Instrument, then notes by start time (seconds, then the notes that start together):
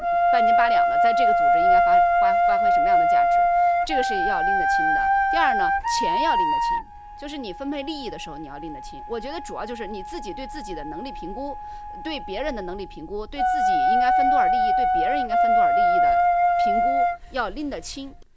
flute
0.00 F5
3.88 G5
5.82 A#5
6.79 G#5
13.35 F#5
15.26 F5